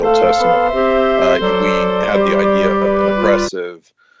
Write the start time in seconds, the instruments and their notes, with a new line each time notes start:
0.00 bassoon A3, clarinet A4, oboe C5, flute F5
0.37 bassoon B3
0.68 bassoon C4, clarinet G4, flute E5
1.37 bassoon F#3, clarinet A4, flute D5
2.11 bassoon G3, clarinet G4
2.79 oboe B4
3.16 clarinet F4